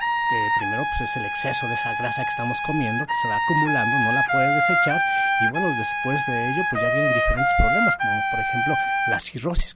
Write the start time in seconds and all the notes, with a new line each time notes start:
0.00 A#5
0.60 G#5
3.07 A#5
3.66 G#5
4.28 F5
4.89 G5
5.54 G#5
6.74 D#5
7.36 F5
7.99 G5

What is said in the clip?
primero pues es el exceso de esa grasa que estamos comiendo que se va acumulando, no la puede desechar y bueno, después de ello pues ya vienen diferentes problemas, como por ejemplo la cirrosis,